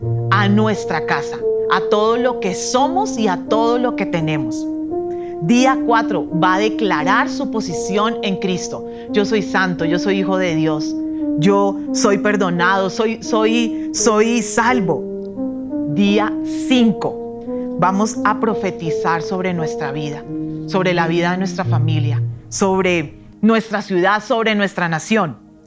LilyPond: \new Staff \with { instrumentName = "tuba" } { \time 4/4 \tempo 4 = 86 ais,4 ais4 a4 ais4 | c'4 d'4 dis'4 f'4 | d'4 dis'4 c'4 ais4~ | ais4 c'4 d'4 dis'4 |
d'4 c'4 ais4 dis'4 | gis4 g4 c'8 d'8 dis'4 | ais4 b4 c'8 ais8 a4 | ais4 dis4 f4 ais,4 | }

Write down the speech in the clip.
a nuestra casa, a todo lo que somos y a todo lo que tenemos. Día 4 va a declarar su posición en Cristo. Yo soy santo, yo soy hijo de Dios. Yo soy perdonado, soy soy soy salvo. Día 5 vamos a profetizar sobre nuestra vida, sobre la vida de nuestra familia, sobre nuestra ciudad, sobre nuestra nación.